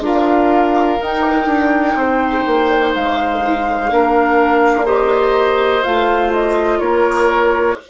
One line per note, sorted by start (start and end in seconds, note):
0.00 0.97 D4
0.00 0.99 F4
0.00 1.97 A#4
0.00 1.02 F5
1.00 3.90 D#4
1.00 1.46 D#4
1.00 2.94 G5
1.46 1.94 D4
1.94 2.43 C4
1.94 3.91 C5
2.46 2.94 A#3
2.94 3.90 G#3
2.94 4.86 F5
3.90 5.84 A#3
3.90 4.85 D4
3.90 4.85 A#4
4.85 5.82 G4
4.85 6.78 C5
4.85 5.83 D#5
5.83 6.80 A3
5.83 7.75 F4
5.83 6.31 F5
6.32 6.79 D#5
6.79 7.75 A#3
6.79 7.75 A#4
6.79 7.75 C#5